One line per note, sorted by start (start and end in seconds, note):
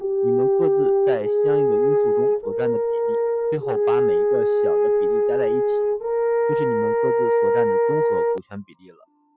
0.00 1.18 G4
1.18 2.38 G#4
2.43 3.60 A#4
3.60 6.00 G#4
6.00 8.38 A#4